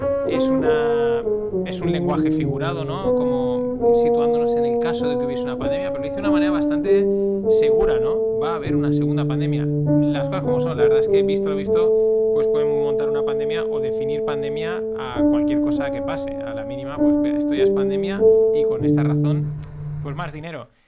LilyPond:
\new Staff \with { instrumentName = "tuba" } { \time 4/4 \tempo 4 = 99 cis'8 c'8 ais4 gis8 fis8 f8 dis8 | cis4 b4~ b16 ais4.~ ais16~ | ais16 b4 cis'4 d'4 g8.~ | g16 a2 d4.~ d16~ |
d16 d'8 cis'8 b8 a8 g4 a8.~ | a1~ | a4 d'4 cis'2 | d'4 g4 a4 d4 | }